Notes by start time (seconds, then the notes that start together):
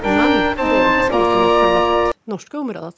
0.00 D4 A#4 G5
0.56 C4 D#4 C5 A5
1.08 A#3 F4 D5 A#5